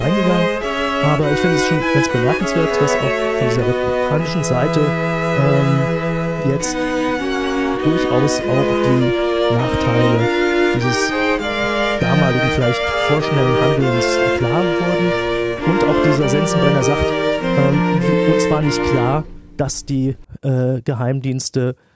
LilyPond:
<<
  \new Staff \with { instrumentName = "violin" } { \time 4/4 \tempo 4 = 100 dis''4 e''4 fis''4 gis''8 fis''16 gis''16 | e''2 dis''4 e''4~ | e''2. fis''4~ | fis''4 dis''2 d''4 |
dis''4 f''4 g''4 f''4 | g''4 f''4 dis''4 f''4 | d''2 ais'8 c''8 d''4 | dis''8 d''8 c''8 ais'8 c''4 ais'4 | }
  \new Staff \with { instrumentName = "violin" } { \time 4/4 c''4 cis''4 b'2 | cis''2 b'2~ | b'1 | fis'2 b'4 ais'4~ |
ais'2~ ais'8 c''8 d''4 | dis''4 d''4 ais'4 c''4 | ais'2 f'4 ais'4~ | ais'2 a'4 f'4 | }
  \new Staff \with { instrumentName = "viola" } { \time 4/4 gis'2 fis'4 e'8 fis'8 | gis'4 fis'2 gis'4~ | gis'2. dis'4 | cis'4 dis'4 f'2 |
dis'4 f'4 g'8 gis'8 ais'4~ | ais'4. gis'8 g'4 f'4~ | f'2 d'4 g'4~ | g'4 c'8 d'8 dis'4 d'4 | }
  \new Staff \with { instrumentName = "cello" } { \time 4/4 gis4 cis'4 dis'4 e'8 dis'8 | cis'8 b8 a4 b4 e4~ | e2. b4 | ais4 b4 gis4 ais4 |
c'4 d'4 dis'4 gis4 | f8 dis8 ais4 dis4 a4 | ais4 ais,4 ais8 a8 g8 f8 | dis4 f2 ais,4 | }
>>